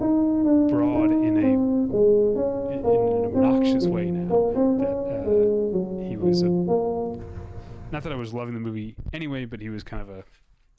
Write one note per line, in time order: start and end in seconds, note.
0.00 0.44 D#4
0.44 0.92 D4
0.94 1.41 D#4
1.41 1.89 C4
1.92 2.35 G#3
2.35 2.83 C#4
2.83 3.31 A#3
3.34 3.80 C4
3.80 4.28 F3
4.30 4.54 A#3
4.54 4.78 C4
4.78 5.24 C#4
5.24 5.72 G#3
5.72 6.20 F#3
6.21 6.67 F3
6.67 7.15 A#3